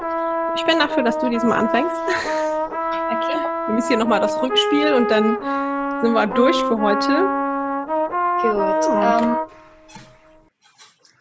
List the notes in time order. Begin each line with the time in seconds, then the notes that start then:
0.00 E4
0.89 D#4
1.33 E4
2.25 D#4
2.71 E4
4.04 D#4
4.49 G#4
5.40 C#4
6.31 C4
6.76 C#4
7.87 D#4
8.10 F4
8.58 D#4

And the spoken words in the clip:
Ich bin dafür, dass du diesmal anfängst. Okay, Wir müssen hier nochmal das Rückspiel und dann sind wir durch für heute. gut. Oh, okay. Ähm,